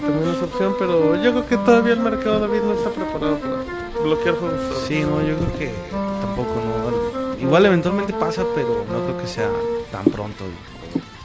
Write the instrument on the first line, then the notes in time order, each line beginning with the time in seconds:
bassoon
0.00 D4
0.22 C4
0.51 B3
0.97 D4
1.49 G3
1.94 C4
2.46 A#3
2.95 D#4
3.20 D4
3.40 C4
3.66 F4
3.93 A#3
4.43 C4
4.90 F3
5.90 G3
6.39 A3
6.88 A#3
7.11 C4
7.40 F3
7.86 G3
8.09 A3
8.35 A#3
8.87 F3
9.35 A#3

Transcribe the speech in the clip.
también es opción, pero yo creo que todavía el mercado David no está preparado para bloquear juegos todos. Sí, no, yo creo que tampoco, no. Igual eventualmente pasa, pero no creo que sea tan pronto. Y-